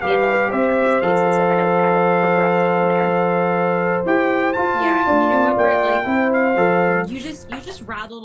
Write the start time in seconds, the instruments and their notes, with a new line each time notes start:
0.00 tuba G3, trombone G4, horn B4, trumpet F5
0.51 tuba C4, horn C5, trumpet E5
1.01 tuba F3, trombone A4, trumpet F5
4.05 tuba E4, trombone G4, trumpet G5
4.53 trombone F4, tuba F4, trumpet A5
4.79 tuba E4
5.05 tuba D4, horn D5
5.30 tuba C4
5.56 tuba A#3, trumpet G5
6.04 tuba C4, trombone E4, horn C5
6.33 trumpet F5
6.56 tuba F3, trombone A4